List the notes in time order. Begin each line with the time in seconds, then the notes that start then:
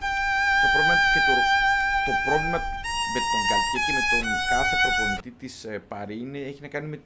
0.00 G5
2.83 A#5
3.75 G#5
4.23 F#5